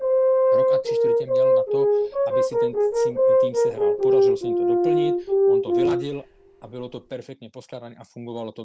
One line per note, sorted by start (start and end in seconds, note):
0.00 0.84 C5
0.85 1.27 A#4
1.27 1.66 C5
1.66 2.08 G#4
2.12 2.30 C#5
2.30 2.51 C5
2.51 2.72 A#4
2.73 2.92 G#4
2.92 3.13 A#4
3.15 3.53 C5
3.53 3.74 A#4
3.76 3.97 G#4
3.99 4.41 G4
4.41 5.25 F4
5.27 5.67 G4
5.67 6.09 F4